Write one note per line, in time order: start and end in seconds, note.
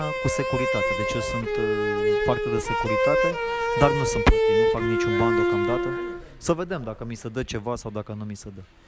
0.00 1.43 C5
1.44 2.63 G#4
2.65 2.85 A#4
2.85 3.32 C5
3.32 4.27 A#4
4.29 4.77 A4
4.78 6.21 F4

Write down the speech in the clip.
cu securitate, deci eu sunt uh, parte de securitate, dar nu sunt plătit, nu fac niciun ban deocamdată. Să vedem dacă mi se dă ceva sau dacă nu mi se dă.